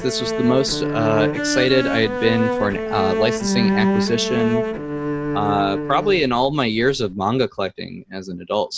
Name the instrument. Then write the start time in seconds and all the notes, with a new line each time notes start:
cello
0.00 A3
0.70 D3
1.35 D4
1.68 C#4
2.02 B3
2.72 A3
3.40 G3
4.06 A3
4.77 D3